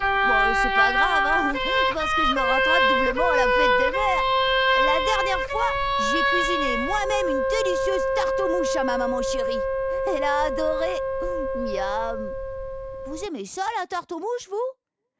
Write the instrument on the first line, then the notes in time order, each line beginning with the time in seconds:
oboe
0.00 G4
1.54 C5
1.98 D#5
2.36 C5
3.15 B4
3.92 C5
5.48 C#5
7.00 C5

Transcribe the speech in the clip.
Bon, c'est pas grave, hein, parce que je me rattrape doublement à la fête des mères. La dernière fois, j'ai cuisiné moi-même une délicieuse tarte aux mouches à ma maman chérie. Elle a adoré. Miam. Vous aimez ça, la tarte aux mouches, vous?